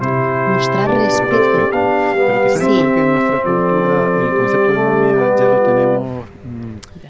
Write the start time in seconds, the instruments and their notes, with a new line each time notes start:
0.00 tuba C3, trombone E4, horn G4, trumpet C5
0.85 tuba B3, trombone D4, trumpet D5
1.29 tuba A3, trombone C4
1.71 tuba B3, trombone D4, trumpet F5
2.14 tuba G3, trombone B3
2.59 trombone C4, tuba C4, trumpet E5
3.44 tuba F3, horn A4, trumpet D5
4.30 tuba G3, horn G4
4.73 trombone A3
5.17 trombone B3
5.59 horn F4